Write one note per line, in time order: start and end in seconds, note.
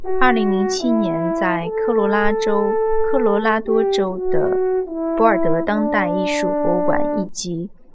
0.04 0.80 F#4
0.80 1.61 E4
1.63 3.65 A4
3.65 4.06 G4
4.10 4.86 F#4
4.86 5.66 E4
5.66 7.28 D4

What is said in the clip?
二零零七年，在科罗拉州科罗拉多州的博尔德当代艺术博物馆以及